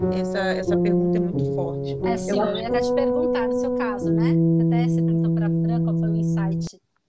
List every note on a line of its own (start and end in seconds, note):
0.00 0.66 F#3
0.66 1.33 F3
1.33 2.00 C#3
2.01 2.68 F#3
2.68 4.01 B3
4.01 6.67 E3